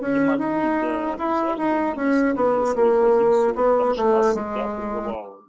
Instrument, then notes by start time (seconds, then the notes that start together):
bassoon
0.00 C#4
0.38 D#4
1.18 E4
1.57 D#4
1.95 C#4
2.35 B3
2.75 A#3
3.55 B3
3.97 A3
4.34 G#3